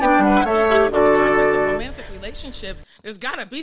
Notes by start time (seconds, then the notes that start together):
0.00 B3 D4 D5 G5
0.18 G3 F#5
0.25 B4
0.43 A3 A4 C#5 E5
0.69 G4
0.90 D3 F#4 A4 D5